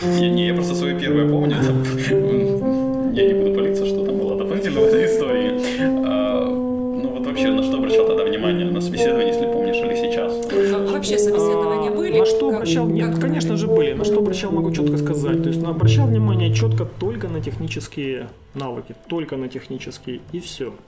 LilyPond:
\new Staff \with { instrumentName = "tuba" } { \time 4/4 \tempo 4 = 114 f2 d4 c4 | g4 c'4 g2~ | g4 a4 b4 c'4 | b2 c'4 a4 |
f4 ais2. | g4 gis2 a4 | e2 a8 gis8 fis8 e8 | d4 e4 a,2 | }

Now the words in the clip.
Я, не, я просто свое первое помню. это, я не буду палиться, что там было дополнительно в этой истории. А, ну вот вообще, на что обращал тогда внимание на собеседовании, если помнишь, или сейчас? Во- Вообще собеседования А, были? На что Как- обращал? Нет, как конечно брали? же были. На что обращал, могу четко сказать. То есть на- обращал внимание четко только на технические навыки, только на технические и все.